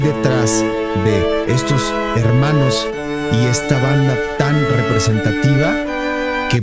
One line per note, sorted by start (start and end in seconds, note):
0.00 0.71 A2
0.00 2.93 E4
0.00 1.46 A4
0.00 1.08 C#5
0.71 1.45 A3
1.08 1.44 D5
1.46 2.20 G#3
1.46 2.19 B4
1.46 2.20 E5
2.20 2.93 A3
2.20 5.84 A4
2.20 2.92 C#5
2.92 3.64 D3
2.92 4.39 D4
2.92 4.38 F#5
3.64 4.37 D4
4.38 5.12 A3
4.38 5.11 C#4
4.38 5.11 E5
5.12 5.86 D4
5.12 6.57 D4
5.12 5.85 F#5
5.84 6.57 B3
5.84 6.57 B4
5.84 6.57 G5